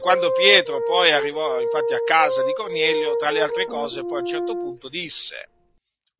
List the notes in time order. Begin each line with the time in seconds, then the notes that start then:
0.00 C5
0.65 A#4
1.10 A4
1.32 A#4
2.17 C5
2.63 A#4
3.27 A4
3.48 A#4
3.68 A#3
3.91 F4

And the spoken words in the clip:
quando Pietro poi arrivò infatti a casa di Cornelio, tra le altre cose poi a un certo punto disse,